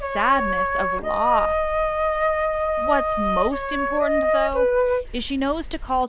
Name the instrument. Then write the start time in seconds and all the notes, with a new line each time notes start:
flute
0.00 C#5
1.02 D#5
3.51 C#5
3.99 D#5
4.53 B4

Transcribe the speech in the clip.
sadness of loss. What's most important, though, is she knows to call